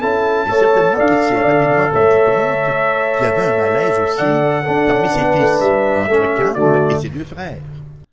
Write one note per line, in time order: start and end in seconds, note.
0.00 0.49 C#4
0.00 0.48 E4
0.00 0.48 A4
0.00 0.96 A5
0.48 0.97 A3
0.48 4.64 A4
0.48 0.95 C#5
0.95 1.44 D4
0.95 1.31 D5
0.95 1.94 F5
1.34 1.43 C#5
1.43 1.92 D3
1.43 1.91 D5
1.92 4.19 A3
1.92 4.17 C#5
1.92 4.16 E5
4.16 4.66 D3
4.16 4.63 D5
4.16 5.59 F#5
4.63 6.08 D4
4.63 4.89 D4
4.63 5.10 A4
4.89 5.13 C#4
5.11 5.38 B3
5.11 6.07 B4
5.38 5.60 A3
5.60 6.08 G3
5.60 6.54 E5
6.07 6.55 A3
6.07 6.56 C#4
6.07 6.31 A4
6.36 6.54 G4
6.54 7.03 D3
6.54 7.04 A3
6.54 7.02 F#4
6.54 7.01 D5